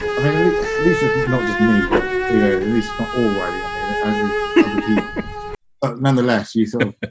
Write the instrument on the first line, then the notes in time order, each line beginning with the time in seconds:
cello
0.00 G#4
0.64 A4
1.26 F4
1.98 F#4
2.62 G#4